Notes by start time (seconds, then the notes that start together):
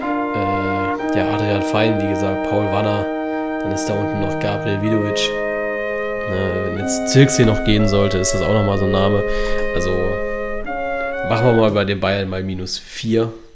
0.00 D4 F4 A#4 F5
0.98 D#4 G5
3.89 D#3
4.84 G#3 D#5
4.90 C5
5.81 G#4
6.75 C4 D#5 F#5
7.74 C#4 C#5 E5
8.69 C5 D#5
8.76 G#3
10.64 C#4 C#5 F5
11.12 F#5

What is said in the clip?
äh, ja, Adrian Fein, wie gesagt, Paul Wanner. Dann ist da unten noch Gabriel Vidovic. Ne, wenn jetzt Zirkzee noch gehen sollte, ist das auch nochmal so ein Name. Also machen wir mal bei den Bayern mal minus 4.